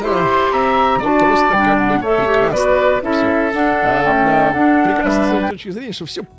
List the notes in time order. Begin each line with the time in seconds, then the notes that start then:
0.00 E4 G4 C5 C6
0.52 C4 E5 A#5
0.98 D4 F#4 D5 A5
1.51 G3 D4 G5
1.78 F#5
2.00 A3 A4 C#5 E5
2.26 G4
2.51 B3 F#4 B4 D5
3.00 C#4 E4 A4 E5
3.53 D4 F#5
4.03 A3 C#4 G5
4.52 D4 F#5
5.03 G3 B4 E5
5.26 F#5
5.41 G5